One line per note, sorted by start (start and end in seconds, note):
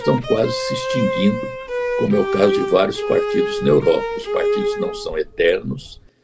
0.00 0.21 A#4
0.23 0.42 D#5
0.42 1.67 C5
1.67 2.09 B4
2.09 2.94 G4
2.95 3.79 G#4
3.80 4.23 A#4
4.24 5.09 G#4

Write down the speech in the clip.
estão quase se extinguindo, como é o caso de vários partidos na Europa. Os partidos não são eternos,